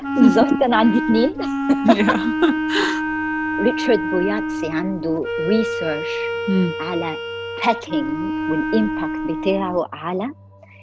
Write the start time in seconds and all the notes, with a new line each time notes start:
0.00 C#4
0.67 D#4
1.32 C#4
1.95 D#4
5.22 A#4
7.87 D#4